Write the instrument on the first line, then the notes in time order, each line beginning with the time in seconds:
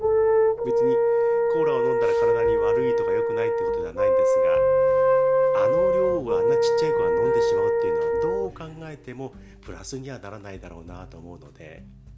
horn
0.00 A4
0.58 A#4
3.95 C5
6.26 A#4